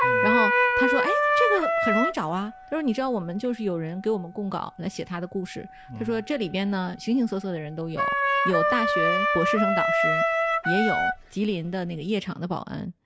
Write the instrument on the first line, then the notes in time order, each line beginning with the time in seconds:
trumpet
0.00 B4
1.04 D5
1.61 E5
2.13 F#5
7.96 C#5
8.52 D5
9.56 E5
10.63 F#5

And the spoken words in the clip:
然后他说，哎，这个很容易找啊。他说你知道我们就是有人给我们供稿来写他的故事。他说这里边呢形形色色的人都有，有大学博士生导师，也有吉林的那个夜场的保安。